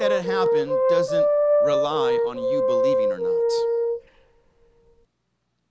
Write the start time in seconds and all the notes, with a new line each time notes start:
0.00 C5
0.24 A#4
0.66 C5
1.08 D5
1.91 A#4
2.34 C5
3.17 A#4